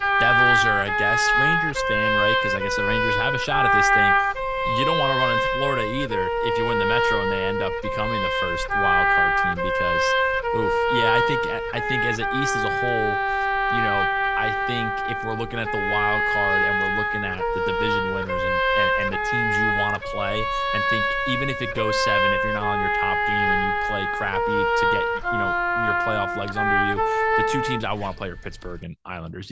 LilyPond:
\new Staff \with { instrumentName = "oboe" } { \time 4/4 \tempo 4 = 69 g'4 gis'4 c''4 b'4 | g'4 c''2 ais'4~ | ais'4 c''4 g'4 c''4 | ais'4. gis'8 g'2~ |
g'2 gis'2 | ais'4 c''4 gis'4 cis''4~ | cis''4 c''4 gis'2 | ais'4 f'4. g'8 a'4 | }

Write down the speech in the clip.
Devils, or I guess Rangers fan, right? Because I guess the Rangers have a shot at this thing. You don't want to run into Florida either if you win the Metro and they end up becoming the first wild card team because Oof. Yeah, I think I think as a East as a whole, you know, I think if we're looking at the wild card and we're looking at the division winners and and, and the teams you want to play and think even if it goes seven, if you're not on your top game and you play crappy to get you know your playoff legs under you, the two teams I want to play are Pittsburgh and Islanders.